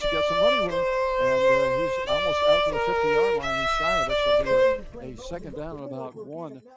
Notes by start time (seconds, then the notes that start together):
0.00 D5
0.70 C5
2.06 D5
2.71 A#4
3.42 E5
4.08 D5
4.45 C5